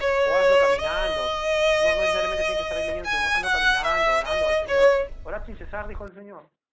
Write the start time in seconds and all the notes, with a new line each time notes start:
0.00 C#5
0.78 D#5
3.04 G#5
3.43 F#5
3.83 E5
4.25 D#5
4.67 C#5